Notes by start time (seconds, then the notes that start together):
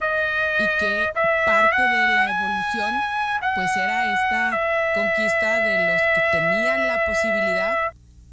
0.00 D#5
1.15 E5
1.72 F#5
2.26 G#5
3.41 F#5
4.51 E5